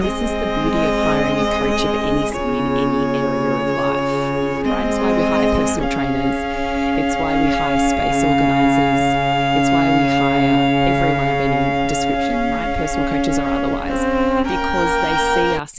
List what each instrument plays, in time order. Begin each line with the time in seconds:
0.00 cello G#3, viola C4, violin G#4 D#5
2.32 cello C#3, viola F4, violin C#5
4.62 cello G#3, viola C4, violin D#5
5.79 cello C#4, viola C#4, violin F5
8.10 cello C#3
12.14 cello C#4
13.89 cello C4
14.43 cello A#3, violin A#4 G5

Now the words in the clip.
this is the beauty of hiring a coach of any sort in any area of mm. life, mm. right? It's why we hire personal trainers. It's why we hire space organizers. It's why we hire everyone of any description, mm. right? Personal coaches or otherwise, because they see us